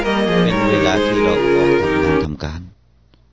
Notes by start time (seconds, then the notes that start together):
0.00 G3 A#3 A#4 D#5
0.26 F3 G#4
0.46 G3 D#4 A#4 C#5
0.70 D#3 G4
0.92 G#3 G#4 C5
1.14 A#4
1.36 C#3 F4
1.80 D#3 D#4 G4
2.04 C#4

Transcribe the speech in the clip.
เป็นเวลาที่เราออกทำงานทำการ